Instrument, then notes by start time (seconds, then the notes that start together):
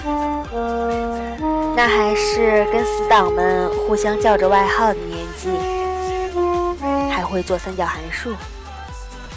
saxophone
0.00 D4
0.48 A#3
1.37 D#4
1.81 G#4
5.40 F#4
6.30 F4
6.77 C#4